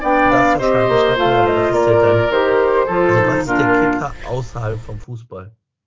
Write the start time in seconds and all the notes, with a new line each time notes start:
0.00 B3 D4 D5 G5
0.30 F5
0.58 C4 G4 C5 D#5
0.88 A#3
1.15 A3 F4 F5
1.46 D#5
1.71 A#3 A#4 D5
2.29 D#3 G4 C5
2.85 F3 F4 A4
3.18 D#4
3.45 A#2 D4 F4 A#4